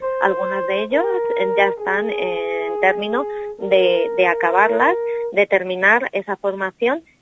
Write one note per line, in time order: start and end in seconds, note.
0.00 0.90 C5
0.90 1.77 A#4
1.77 3.56 G#4
3.59 5.36 A#4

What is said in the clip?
algunas de ellos eh, ya están en término de, acabarlas, de terminar esa formación